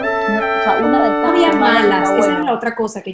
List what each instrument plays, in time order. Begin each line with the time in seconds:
0.00 tuba C#4, trombone A4, horn E5, trumpet A5
0.41 trumpet G5
0.81 tuba D4, horn D5, trumpet F#5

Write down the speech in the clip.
no, o sea, una de estas No había malas, esa era la otra cosa, que